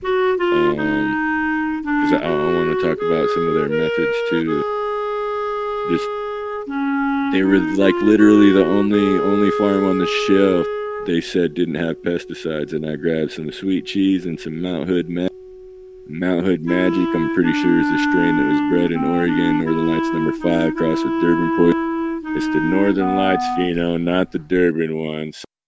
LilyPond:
\new Staff \with { instrumentName = "clarinet" } { \time 4/4 \tempo 4 = 81 fis'8 f'8 dis'4. d'8 fis'4 | gis'4 ais'4 gis'2~ | gis'4 cis'4 dis'8 f'8 fis'4 | gis'2. fis'4~ |
fis'1~ | fis'2~ fis'8 e'4 d'8~ | d'4. c'8 d'8 e'4 dis'8 | e'2 dis'4 b4 | }